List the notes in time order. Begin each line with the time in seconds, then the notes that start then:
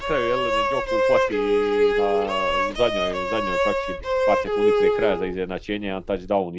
0.00 C#5
0.86 C5
1.30 G#4
2.28 C#5
2.75 D#5
3.13 C#5
4.03 C5
4.45 G#4